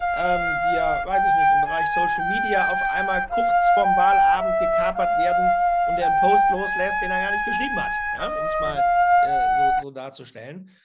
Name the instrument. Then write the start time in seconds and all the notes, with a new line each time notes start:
flute
0.00 F5
1.10 G5
1.64 G#5
2.18 G5
3.29 F5
3.83 G5
4.38 E5
4.93 F5
6.00 G5
6.54 G#5
8.17 D#5
8.74 F5
9.26 F#5